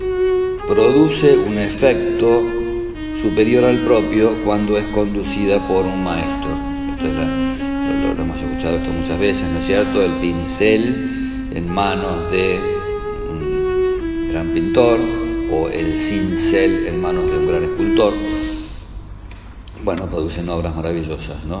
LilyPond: \new Staff \with { instrumentName = "viola" } { \time 4/4 \tempo 4 = 103 fis'4 gis'4 fis'8 dis'8 f'4~ | f'4 dis'2.~ | dis'4 cis'2. | c'4 cis'4 c'2~ |
c'1 | gis'2. fis'4 | e'2. dis'4 | e'4 fis'4. e'8 dis'4 | }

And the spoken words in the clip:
produce un efecto superior al propio cuando es conducida por un maestro. Esto es lo, lo hemos escuchado esto muchas veces, ¿no es cierto? El pincel en manos de un gran pintor, o el cincel en manos de un gran escultor, bueno, producen obras maravillosas, ¿no?